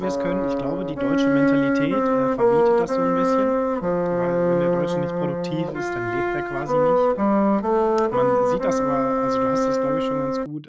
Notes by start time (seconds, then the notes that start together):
0.00 C#3
0.94 C#4
1.89 C4
2.38 A#3
2.87 C4
3.81 F3
5.73 F4
6.66 B3
7.17 G3
7.61 A3
8.10 B3
8.58 C4